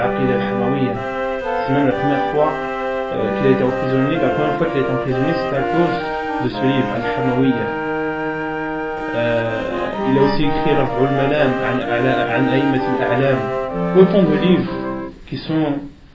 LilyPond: <<
  \new Staff \with { instrumentName = "flute" } { \time 4/4 \tempo 4 = 127 d''2 e''4 f''4 | g''4 e''4.~ e''16 d''4 dis''16~ | dis''8. f''4 d''4 dis''4 f''16~ | f''8. g''4 f''2 g''16~ |
g''1~ | g''8 gis''8 ais''4 g''4 f''4 | dis''4 f''4 g''4. f''8 | e''4 d''2 c''4 | }
  \new Staff \with { instrumentName = "clarinet" } { \time 4/4 b'2 c''2 | d''4 c''4.~ c''16 b'4 c''16~ | c''4.~ c''16 ais'4 c''4 ais'16~ | ais'4.~ ais'16 c''4 ais'4~ ais'16~ |
ais'1 | c''8 dis''4 d''8 dis''4 d''4 | c''4 ais'2 g'4~ | g'4 a'4 g'8 f'8 e'4 | }
  \new Staff \with { instrumentName = "saxophone" } { \time 4/4 g'2. a'4 | g'1~ | g'8. f'2 g'4 f'16~ | f'8. dis'8 d'8 dis'4 d'4 dis'16~ |
dis'1~ | dis'8 f'8 g'8 gis'8 ais'4. gis'8 | g'4 f'4 dis'4 d'4 | c'2 b4 g4 | }
  \new Staff \with { instrumentName = "cello" } { \time 4/4 g2 c'4 b8 a8 | b4 c'4.~ c'16 g4 c'16~ | c'16 ais8 a4 ais4 c'4 d'16~ | d'8. dis'4 gis4 ais4 dis16~ |
dis2. dis'4 | c'4 g4 dis4 ais4 | c'4 d'4 dis'4 b4 | c'4 f4 g4 c4 | }
>>